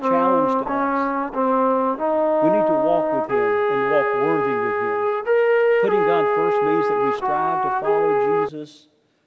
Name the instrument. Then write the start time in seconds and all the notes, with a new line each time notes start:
trombone
0.00 C4
0.67 C#4
1.34 C4
1.98 D#4
3.28 G#4
5.25 A#4
5.88 G#4
7.21 F#4
7.83 G#4